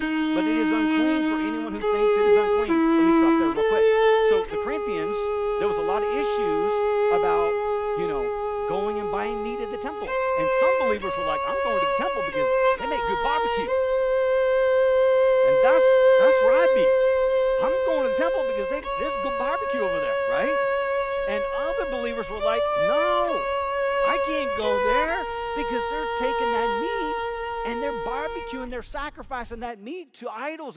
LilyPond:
\new Staff \with { instrumentName = "violin" } { \time 4/4 \tempo 4 = 67 dis'2 gis'4 e'4 | a'4 gis'2.~ | gis'2.~ gis'16 c''8.~ | c''16 cis''4. c''8 ais'4 c''8.~ |
c''1~ | c''4 cis''2.~ | cis''4 d''4 cis''4. b'8 | ais'1 | }